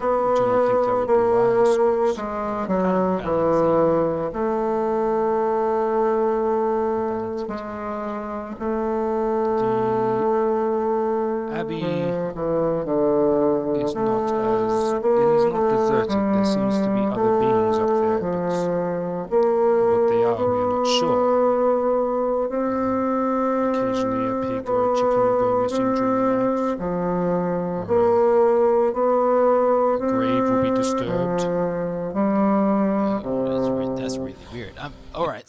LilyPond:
\new Staff \with { instrumentName = "bassoon" } { \time 4/4 \tempo 4 = 56 b4 ais4 gis8 fis8 e4 | a2. gis4 | a2. f8 e8 | d4 a4 ais8 a8 g4 |
a4 f4 ais4 b4~ | b4 c'2 b4 | c'4 f4 ais4 b4 | c'4 f4 g4 c4 | }